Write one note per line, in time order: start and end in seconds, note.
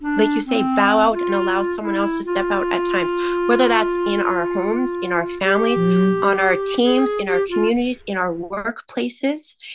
0.00 0.44 D4
0.44 1.12 C4
1.12 1.80 F4
1.80 2.24 E4
2.24 5.42 F4
5.43 6.80 G4
6.81 7.25 G#4
7.25 7.48 G4
7.48 7.71 F4